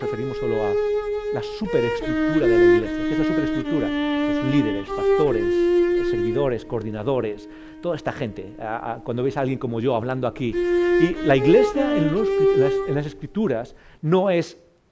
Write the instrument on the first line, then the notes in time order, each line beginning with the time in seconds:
viola
0.00 G#4
1.65 A#4
2.01 D#4
2.41 F4
2.83 D#4
3.64 D4
4.87 G4
5.29 F4
6.48 D#4
10.53 F4
11.14 D#4
11.37 G#4
11.74 D4
12.17 G4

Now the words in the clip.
referimos solo a la superestructura de la iglesia. ¿Qué es la superestructura? Los líderes, pastores, servidores, coordinadores, toda esta gente. Cuando veis a alguien como yo hablando aquí. Y la iglesia en, las, escrituras no es,